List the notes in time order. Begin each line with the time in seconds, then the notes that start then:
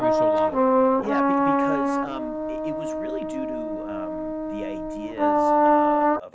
0.00 D#4
0.52 C4
1.04 C#4
2.07 D#4
5.16 D4